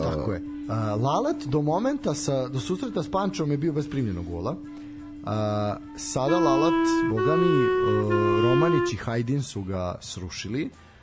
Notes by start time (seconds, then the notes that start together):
0.00 D4
6.25 E4
7.14 F#4
8.07 F4